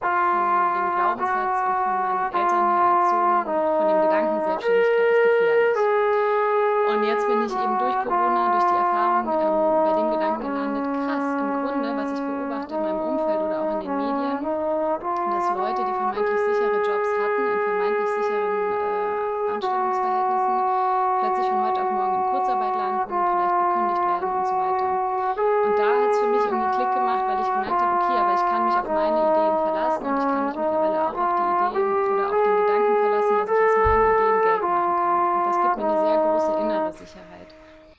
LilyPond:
\new Staff \with { instrumentName = "trombone" } { \time 4/4 \tempo 4 = 52 f'4 fis'4 f'4 dis'4 | ais'4 gis'4. fis'8 f'4 | dis'4 cis'2 dis'4 | cis'8 dis'8 f'8 fis'8 gis'2~ |
gis'4 fis'2. | f'4 fis'4 gis'4 fis'4 | f'4 dis'4 cis'8 dis'8 f'8 g'8 | gis'4 a'4 f'4 dis'4 | }